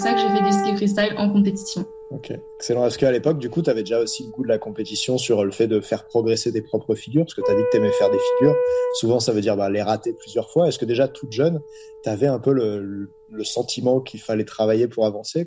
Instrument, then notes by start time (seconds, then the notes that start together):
horn
0.00 G4
0.81 A4
7.40 B4
9.02 A4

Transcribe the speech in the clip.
ça que j'ai fait du ski freestyle en compétition. Ok, excellent. Est-ce qu'à l'époque, du coup, tu avais déjà aussi le goût de la compétition sur le fait de faire progresser des propres figures? Parce que tu as dit que tu aimais faire des figures. Souvent, ça veut dire bah, les rater plusieurs fois. Est-ce que déjà, toute jeune, tu avais un peu le, le sentiment qu'il fallait travailler pour avancer?